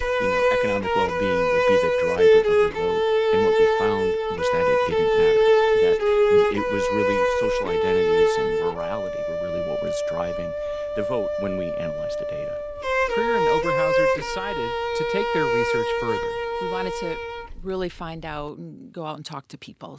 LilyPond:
\new Staff \with { instrumentName = "violin" } { \time 4/4 \tempo 4 = 110 b'4. ais'8 b'2 | a'8 gis'8 a'2. | b'4 a'2 gis'4 | b'2 a'2 |
d''1~ | d''2.~ d''8 c''8 | ais'4 c''4 ais'2~ | ais'1 | }